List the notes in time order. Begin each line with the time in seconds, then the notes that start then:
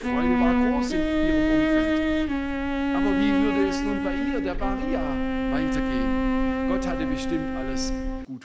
0.03 B3
0.90 D#4
2.28 C#4
4.59 C4